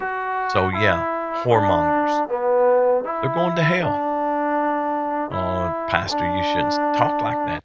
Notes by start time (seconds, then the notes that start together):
0.00 F#4
0.73 E4
1.53 D4
2.28 B3
3.04 E4
3.80 D4
5.30 E4
6.10 D4